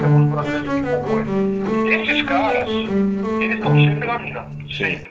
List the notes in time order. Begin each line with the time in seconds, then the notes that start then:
0.00 D3
0.45 D4
0.65 C#4
0.83 B3
1.07 A3
1.25 G3
1.67 A3
2.07 D4
2.25 C#4
2.45 B3
2.65 A3
2.87 G3
3.23 A3
3.64 D3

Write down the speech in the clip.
tem alguns brasileiros que compõem. Esses caras, eles estão sempre na. Sempre.